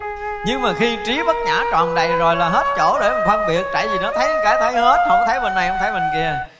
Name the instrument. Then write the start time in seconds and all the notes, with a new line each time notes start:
flute
0.00 G#4
1.15 A#4
1.77 B4
2.32 C#5
2.93 D#5
3.54 C#5
4.11 D#5
4.71 F5
5.28 F#5